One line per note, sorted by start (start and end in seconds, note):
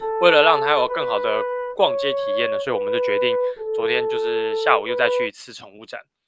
0.00 0.87 A4
0.87 1.76 B4
1.78 2.67 C#5
2.67 3.55 B4
3.56 4.85 A4
4.85 5.29 B4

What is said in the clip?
为了让他有更好的逛街体验呢，所以我们就决定昨天就是下午又再去一次宠物展。